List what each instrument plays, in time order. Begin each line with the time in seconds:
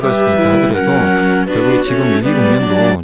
0.00 cello G3, viola G4, clarinet B4 E5
0.36 viola E4
0.72 cello F#3, viola C#4, clarinet A#4 F#5
1.45 cello B3, viola D4, clarinet F#4 B4
1.85 cello A3, viola C#4, clarinet C#5
2.20 cello G3, viola B3, clarinet B4 D5
2.59 cello F#3, viola D4, clarinet D5